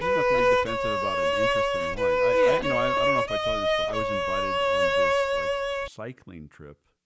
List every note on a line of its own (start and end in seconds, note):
0.00 0.65 B4
0.66 1.96 C#5
1.97 2.62 B4
2.62 3.27 C#5
3.27 3.92 D#5
3.92 5.88 C#5